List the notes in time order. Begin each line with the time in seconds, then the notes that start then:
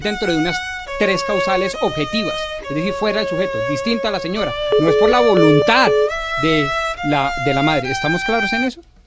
0.01 F#5
0.86 C#5
1.74 D#5
2.63 C#5
4.35 D5
6.09 E5
6.96 F5
7.84 G5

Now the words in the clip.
dentro de unas tres causales objetivas, es decir, fuera del sujeto, distinto a la señora, no es por la voluntad de la, de la madre. ¿Estamos claros en eso?